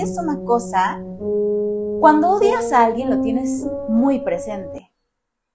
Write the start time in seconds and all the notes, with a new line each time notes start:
0.00 F#3
1.19 G#3
2.39 A#3
2.99 C4
3.62 C#4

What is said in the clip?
es una cosa, cuando odias a alguien lo tienes muy presente.